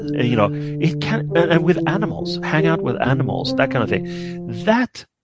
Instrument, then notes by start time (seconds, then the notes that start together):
tuba
0.00 D3
1.29 G3
1.52 F3
1.73 E3
2.19 F3
2.57 G3
3.03 C3
3.44 C4
3.86 F3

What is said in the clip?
you know, it can, and with animals, hang out with animals, that kind of thing. That